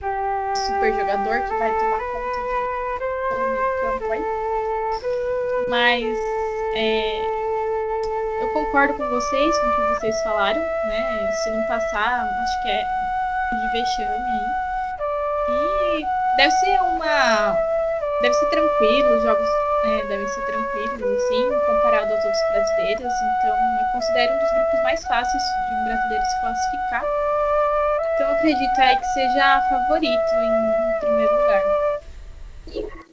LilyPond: \new Staff \with { instrumentName = "flute" } { \time 4/4 \tempo 4 = 60 g'4. a'8 b'4 c''4 | a'4 b'4 a'2~ | a'4 d''4 e''2 | fis''2. d''4 |
fis''4 e''4 d''2 | cis''4 b'8 d''8 e''4 fis''4 | e''4 fis''2 d''4 | e''8 fis''16 g''16 fis''4 e''4 d''4 | }